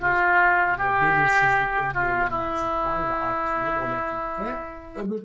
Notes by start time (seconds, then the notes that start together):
0.00 F4
0.77 G4
1.94 F4
2.29 E4